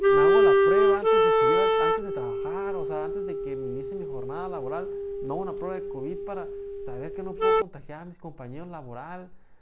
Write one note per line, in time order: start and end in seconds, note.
0.00 0.98 G4
1.01 1.99 A4
1.99 7.38 G4
7.38 7.62 A4